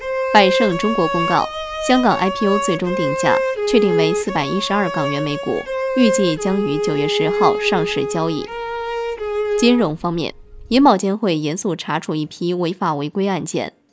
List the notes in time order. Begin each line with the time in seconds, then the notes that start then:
0.00 C5
0.70 C#5
1.38 D#5
2.09 C#5
2.85 C5
3.55 G#4
4.26 C#5
5.65 C5
6.36 G#4
8.47 A#4
9.18 G#4